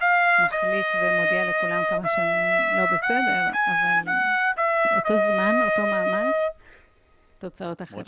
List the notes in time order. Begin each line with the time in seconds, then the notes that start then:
0.00 F5
0.51 D#5
2.03 E5
3.02 F#5
3.52 G#5
4.06 F#5
4.56 E5
5.04 D#5